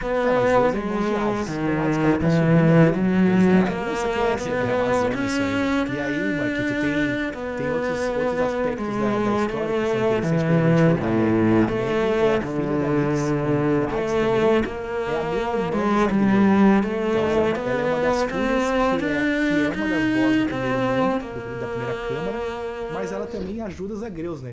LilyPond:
\new Staff \with { instrumentName = "cello" } { \time 4/4 \tempo 4 = 82 b4 gis4 dis4 e4 | fis4 ais4 b4 cis'4 | d'2 b2 | gis4 a4 e4 a,4 |
a4 d2 a4 | ais4. gis8 g4 a4 | b4 c'4 d'4 dis'4 | c'4 ais2. | }